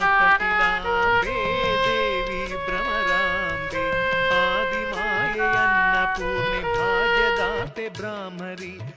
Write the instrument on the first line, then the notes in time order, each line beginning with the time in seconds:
oboe
0.00 G4
0.38 G#4
0.84 A#4
1.25 C5
2.49 C#5
3.73 C5
4.95 G#4
5.37 F#4
6.19 B4
6.62 A#4